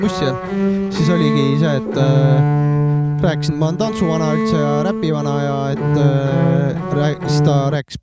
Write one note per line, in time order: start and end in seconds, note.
0.03 0.47 F#3
0.47 0.95 G3
0.97 1.94 A3
1.94 3.84 D3
3.84 5.78 A3
5.79 6.28 D3
6.29 6.77 E3
6.79 7.23 F#3
7.23 7.71 D3